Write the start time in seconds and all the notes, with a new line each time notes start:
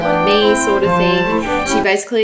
0.00 B3 D4 D5 G5
0.39 C4 E4 C5
0.82 F3 F4 A5
1.24 A3 E4
1.41 B3 D4 D5 G5
1.63 C#4 E4 G4